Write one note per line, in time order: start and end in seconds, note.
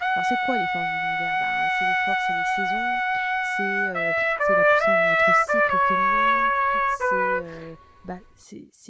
0.00 3.94 F#5
3.94 4.38 E5
4.39 4.80 D5
4.80 5.45 E5
5.47 5.69 D5
5.69 7.00 C#5
7.00 7.44 B4